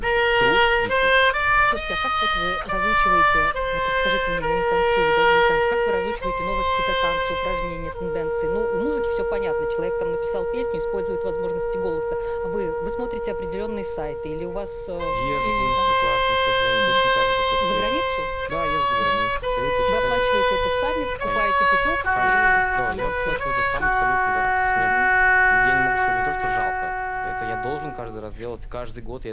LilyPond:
\new Staff \with { instrumentName = "oboe" } { \time 4/4 \tempo 4 = 68 ais'4 c''8 d''8 dis''4 d''4 | c''4 ais'2 c''4~ | c''4 ais'2.~ | ais'1~ |
ais'4 c''2.~ | c''4 cis''4 b'2 | cis''4 fis'4 b'8 cis''8 fis'4~ | fis'1 | }